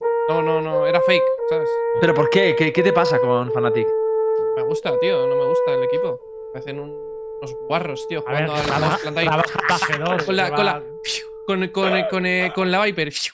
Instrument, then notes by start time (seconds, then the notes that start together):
horn
0.01 A#4
0.70 C5
1.38 A#4
2.74 B4
3.46 A4
4.83 B4
6.19 A4